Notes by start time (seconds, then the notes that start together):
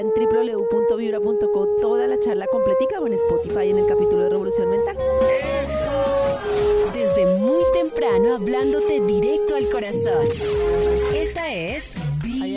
0.00 A4
0.49 A#4
0.99 G#4
2.43 C5
2.97 A#4
3.44 G#4
4.43 A#4
4.95 C5
5.41 C#5
5.66 D#5
5.88 C#5
6.41 G#4
6.91 C#5
7.38 C5
7.91 A#4
8.38 G#4
9.89 A#4
10.36 G#4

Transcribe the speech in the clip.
en www.vibra.co toda la charla completica o en Spotify en el capítulo de Revolución Mental. Desde muy temprano hablándote directo al corazón. Esta es ¿Hay